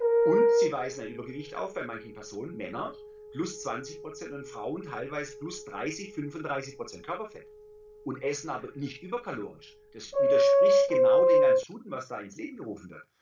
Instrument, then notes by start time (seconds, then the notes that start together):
horn
0.00 A#4
0.74 G#4
10.12 C#5
10.89 C5